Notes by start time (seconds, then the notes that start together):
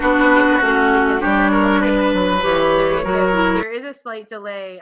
0.00 B3 D4 F#4 B4
0.60 A3 C#4 F#4
1.18 G3 D4 G4 C#5
1.51 A#4
1.81 B4
2.13 F#3
2.41 E3 G4 C#5
3.03 F#3 F#4 A#4
3.32 E4